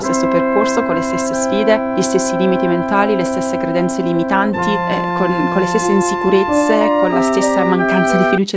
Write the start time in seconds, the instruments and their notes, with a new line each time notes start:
0.00 tuba C4, trombone E4, horn C5, trumpet C5
1.31 trumpet G5
4.52 tuba F3, trombone F4, trumpet A5
5.80 tuba F4
6.47 tuba D4, horn D5
6.78 trumpet A#5
7.09 tuba C4, trombone G4, horn E5
7.41 horn D5
7.76 horn E5, trumpet G5
8.07 tuba B3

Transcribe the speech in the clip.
stesso percorso, con le stesse sfide, gli stessi limiti mentali, le stesse credenze limitanti, eh, con, con, le stesse insicurezze, con la stessa mancanza di fiducia